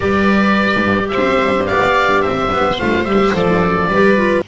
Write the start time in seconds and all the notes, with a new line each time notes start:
0.00 G3 G4 B4 D5
1.08 C4 C5 E5
1.66 B3 D5 F5
2.21 C4 C5 E5
2.51 B3
2.78 A3 F4 F5
3.03 G3 G4 E5
3.33 F3 A4 D5
3.87 G3 G4 B4
4.16 F4